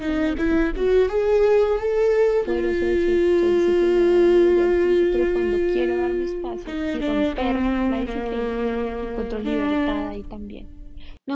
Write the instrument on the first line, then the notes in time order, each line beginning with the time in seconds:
viola
0.00 D#4
0.37 E4
0.75 F#4
1.09 G#4
1.79 A4
2.45 F4
6.66 D#4
7.00 D4
7.36 C4
8.06 A#3
9.44 D4